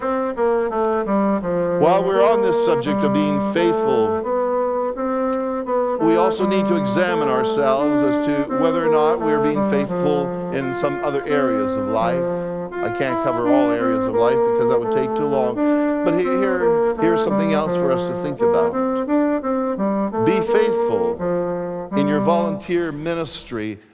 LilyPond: \new Staff \with { instrumentName = "bassoon" } { \time 4/4 \tempo 4 = 85 c'8 ais8 a8 g8 f4 ais4 | g4 a4 b4 c'4 | b8 a8 g4 a4 d'4 | c'8 ais8 a8 g8 f4 f'4 |
c'4 f4 f'8 e'8 d'8 c'8 | ais4 a4 d'4 c'8 ais8 | a8 g8 f4 ais8 c'8 d'8 c'8 | g8 a8 ais4 f4 g4 | }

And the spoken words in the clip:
While we're on this subject of being faithful, we also need to examine ourselves as to whether or not we are being faithful in some other areas of life. I can't cover all areas of life because that would take too long. But here, here's something else for us to think about be faithful in your volunteer ministry